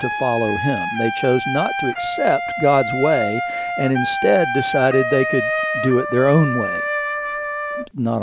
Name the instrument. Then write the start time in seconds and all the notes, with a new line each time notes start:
trumpet
0.00 G#5
0.96 G5
1.95 F5
3.94 G5
4.90 D#5
5.89 D5